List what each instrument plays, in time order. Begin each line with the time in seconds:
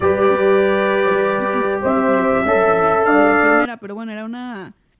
0.00 tuba G3, trombone G4, horn B4, trumpet D5
1.81 tuba C4, horn C5, trumpet E5
2.45 tuba C#4, trombone A4, horn E5
3.05 tuba D4, horn D5, trumpet F5